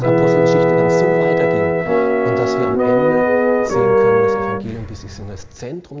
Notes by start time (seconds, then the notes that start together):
0.00 E3 B3 G#4 E5
1.85 A#3 C#4 F#4
2.73 B3 D#5
3.24 G#4
3.69 G3 A#3 A#4 C#5